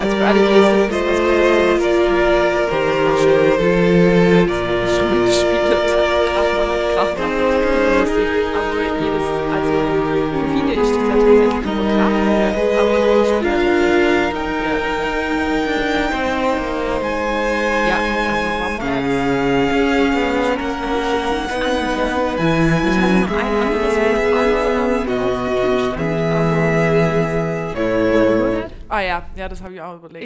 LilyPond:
<<
  \new Staff \with { instrumentName = "violin" } { \time 4/4 \tempo 4 = 67 d''4 dis''4 d''4 c''4~ | c''4 d''2. | c''4 ais'2. | gis'4 dis''2 f''4 |
g''2. gis''4~ | gis''4 f''2 fis''4~ | fis''4 gis''4 e''2 | dis''4 e''2 cis''4 | }
  \new Staff \with { instrumentName = "violin" } { \time 4/4 ais'4 c''4 ais'2 | a'4 ais'2. | gis'2 g'2 | gis'4 ais'4 b'4 ais'4~ |
ais'2 c''2~ | c''4 gis'2 ais'4 | b'2 gis'2 | fis'4 gis'2 e'4 | }
  \new Staff \with { instrumentName = "viola" } { \time 4/4 g'4 f'2 g'4 | f'1 | dis'2.~ dis'8 cis'8 | b4 dis'4 gis'4 f'4 |
dis'1~ | dis'4 cis'2. | dis'4 e'4 b2~ | b2. a4 | }
  \new Staff \with { instrumentName = "cello" } { \time 4/4 g4 a4 ais4 dis4 | f4 ais,4 ais2 | c'8 cis'8 dis'4 dis2 | gis4 g4 gis4 d'4 |
dis'4. d'8 c'8 ais8 gis4~ | gis4 cis4 cis'8 b8 ais4 | b4 e8 fis8 gis8 a8 b4 | b,4 e2 a,4 | }
>>